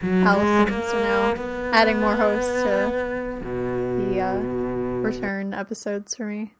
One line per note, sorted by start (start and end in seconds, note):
0.02 0.33 F#3
0.33 0.67 G#3
0.69 1.36 A#3
1.36 3.41 B3
3.43 5.28 B2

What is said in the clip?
Allison. So now adding more hosts to the uh, return episodes for me.